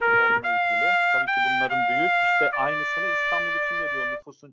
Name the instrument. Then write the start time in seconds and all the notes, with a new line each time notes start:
trumpet
0.00 A#4
0.43 F5
1.26 G5
1.69 F5
2.52 D5